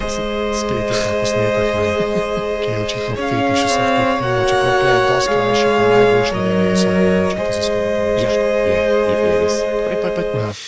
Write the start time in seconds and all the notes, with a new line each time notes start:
0.00 G#3 G#4 C5 D#5
3.15 C#4 C#5 F5
3.69 C4
4.19 A#3 F#4 F#5
5.26 G#3 G#4 F5
6.30 F#3 A#4 D#5
7.36 G#3 G#4 C5